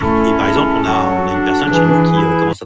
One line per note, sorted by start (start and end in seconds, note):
0.00 0.42 A3
0.00 1.25 C#4
0.00 0.83 E4
0.00 1.69 A4
0.42 0.84 G#3
0.83 1.69 F#3
0.83 1.67 F#4
1.30 2.12 D4
1.68 2.53 E3
1.68 2.53 G#4
1.68 2.53 B4
2.12 2.53 E4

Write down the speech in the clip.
et, par exemple, on a on a une personne chez nous qui euh, commence à